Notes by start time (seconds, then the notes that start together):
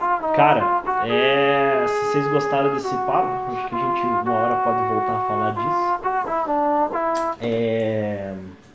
0.00 F4
0.20 D#4
0.59 F4
0.85 F#4
1.08 G#4
2.83 F#4
3.71 F4
4.25 F#4
5.55 F4
6.03 F#4
6.26 E4
6.46 D4
6.93 E4